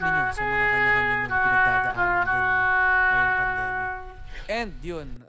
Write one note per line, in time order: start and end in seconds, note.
0.00 0.32 F#4
0.36 1.29 G#4
1.29 1.92 F#4
1.96 2.25 F4
2.25 4.16 F#4